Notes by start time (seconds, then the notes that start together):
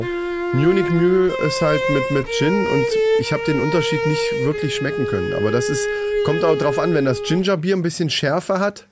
0.00 F4
1.27 C5
2.26 A#4
2.90 A4
3.21 A#4
4.51 G#4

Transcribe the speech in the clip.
Ne? Munich Mule ist halt mit, mit Gin und ich habe den Unterschied nicht wirklich schmecken können. Aber das ist, kommt auch drauf an, wenn das Gingerbier ein bisschen schärfer hat.